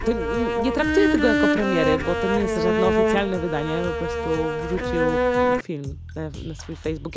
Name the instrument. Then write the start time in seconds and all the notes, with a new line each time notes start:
cello
0.01 A#3
0.79 D#4
1.18 D4
1.60 C4
2.01 A#3
2.40 A3
3.18 A#3
4.79 B3